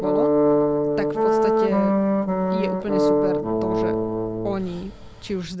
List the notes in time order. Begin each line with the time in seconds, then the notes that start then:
0.00 D3
1.13 A3
1.69 G3
2.25 F#3
2.87 D3
3.41 A2